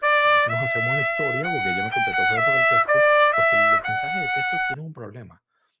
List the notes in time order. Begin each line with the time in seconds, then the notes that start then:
0.02 D5
0.48 E5
1.43 F#5
1.91 G5
2.13 F#5
2.37 E5
2.87 D5
3.32 E5
3.84 F#5